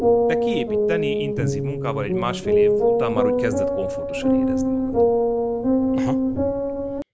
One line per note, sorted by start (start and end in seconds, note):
0.00 0.66 A#3
0.66 1.37 G#3
1.37 2.08 C#3
2.08 2.43 F#3
2.45 2.79 G#3
2.79 3.14 A#3
3.15 3.50 B3
3.51 4.22 C#4
4.22 4.92 C4
4.93 5.63 A#3
5.63 6.34 C4
6.35 7.02 C#4